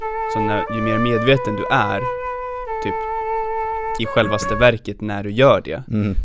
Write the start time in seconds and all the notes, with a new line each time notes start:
0.00 A4
0.66 D5
1.33 B4
2.66 A4
4.03 C#5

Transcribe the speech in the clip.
Så när, ju mer medveten du är Typ I självaste verket när du gör det Mm.